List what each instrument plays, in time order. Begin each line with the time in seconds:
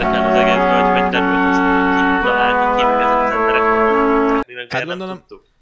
0.00 bassoon F#3, clarinet A3, oboe C#4, flute F#4
0.54 clarinet B3, flute G#4
1.12 clarinet C#4, oboe F#4, flute A4
2.21 bassoon G#3, clarinet B3, flute B4
2.77 oboe E4
3.31 bassoon A3, clarinet A3, flute C#5
3.89 clarinet C#4